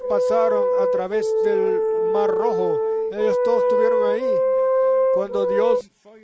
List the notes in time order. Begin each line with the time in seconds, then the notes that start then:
0.00 B4
1.10 A4
3.16 B4
4.18 C5
5.29 B4